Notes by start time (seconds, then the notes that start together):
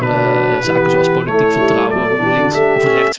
0.00 B2 D4 F#4 B4
0.62 E3 B3 G4
1.25 A3 E4 C#5
1.58 G3
1.89 F#3 A4 D5
2.18 E3 D4 G4
2.36 D3 F#4
2.51 A3 G4 E5
2.84 C#4